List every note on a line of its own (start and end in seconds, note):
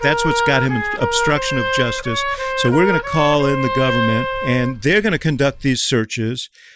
0.00 0.67 A#4
0.69 0.99 G#4
0.99 1.32 A#4
1.35 2.02 C5
2.04 2.37 C#5
2.37 2.71 C5
2.71 3.02 A#4
3.02 3.36 C#5
3.38 4.73 C5